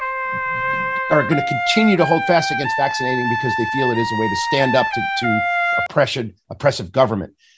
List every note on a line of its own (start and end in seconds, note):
0.00 1.30 C5
1.30 1.95 F5
1.98 2.64 G5
2.64 3.94 A5
3.94 4.59 A#5
4.59 4.92 A5
4.92 5.23 G5
5.23 5.86 F5